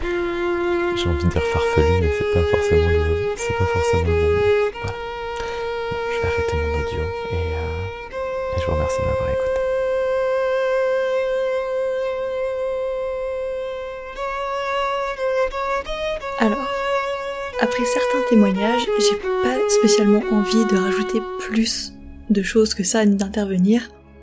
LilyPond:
\new Staff \with { instrumentName = "violin" } { \time 4/4 \tempo 4 = 89 f'2 ais'4 gis'4~ | gis'4 ais'4 gis'4 ais'4~ | ais'1 | c''1~ |
c''1~ | c''4 cis''4. c''8 cis''8 dis''8 | cis''2 b'4. ais'8 | gis'8 fis'8 gis'4 fis'2 | }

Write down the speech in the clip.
j'ai envie de dire farfelu, mais c'est pas forcément le, pas forcément le bon mot. Voilà. Bon, je vais arrêter mon audio et, euh, et je vous remercie de m'avoir écouté. Alors, après certains témoignages, j'ai pas spécialement envie de rajouter plus de choses que ça ni d'intervenir,